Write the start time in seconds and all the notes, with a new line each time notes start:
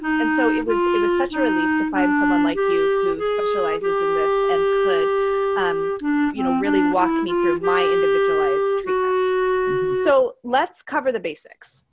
0.00 D#4
0.66 F4
1.29 D#4
1.91 D4
2.53 G4
3.16 G#4
3.80 G4
6.00 D4
6.34 C4
6.63 D4
6.96 E4
7.26 F4
7.60 G4
8.83 F#4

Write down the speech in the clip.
and so it was it was such a relief to find someone like you who specializes in this and could, um, you know, really walk me through my individualized treatment. Mm-hmm. So let's cover the basics.